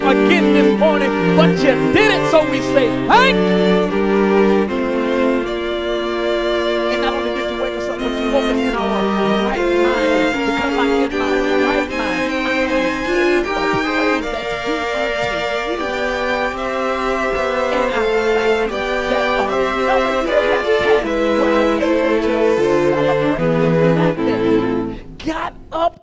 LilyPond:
<<
  \new Staff \with { instrumentName = "violin" } { \time 4/4 \tempo 4 = 77 g'8 a'8 ais'4 c''2 | d''4 ais'4 c''4 d''4~ | d''2~ d''16 dis''8. f''16 dis''8.~ | dis''16 f''2 g''4 gis''8 g''16~ |
g''16 gis''4 g''4 f''4.~ f''16~ | f''16 g''4 e''4.~ e''16 f''4 | g''4 e''4 d''4 e''4 | c''8 b'8 c''4 b'4 a'4 | }
  \new Staff \with { instrumentName = "violin" } { \time 4/4 d'4 g'2. | a'4 g'4 f'2~ | f'2.~ f'16 ais'8.~ | ais'16 c''4 ais'8 gis'8 g'4 c''8.~ |
c''4~ c''16 ais'8 c''8 d''4.~ d''16~ | d''4~ d''16 c''2~ c''8. | d''4 c''4 b'8 a'8 b'4 | a'2 gis'4 e'4 | }
  \new Staff \with { instrumentName = "viola" } { \time 4/4 ais8 c'8 d'4 c'8 d'8 dis'4 | d'2 c'4 ais4~ | ais2~ ais16 c'4 g'8.~ | g'16 f'8 dis'8 cis'4 d'4 dis'8.~ |
dis'8. f'8 g'8 gis'8 ais'4.~ ais'16~ | ais'16 g'2~ g'8. a'4 | g'2 gis'8 a'8 e'4~ | e'4 f'8 d'8 b8 c'16 d'16 c'4 | }
  \new Staff \with { instrumentName = "cello" } { \time 4/4 g4. f8 dis8 d8 c4 | fis4 g4 a4 ais4~ | ais2~ ais16 a4 g8.~ | g16 a4 ais4 b4 c'8.~ |
c'8. d'8 dis'4 ais4.~ ais16~ | ais16 b4 c'4 b8. a4 | b4 c'4 f'4 gis4 | a4 d4 e4 a,4 | }
>>